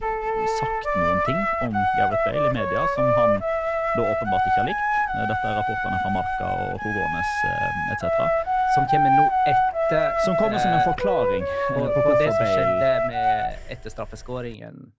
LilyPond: \new Staff \with { instrumentName = "flute" } { \time 4/4 \tempo 4 = 142 a'2 d''4 e''4 | fis''4 e''8 d''8 cis''4 d''4 | e''2 fis''4 gis''4 | fis''1 |
gis''2. e''4 | fis''4 g''4 fis''4 e''4~ | e''4 fis''4 b'4 cis''4 | d''4 e''2 fis''4 | }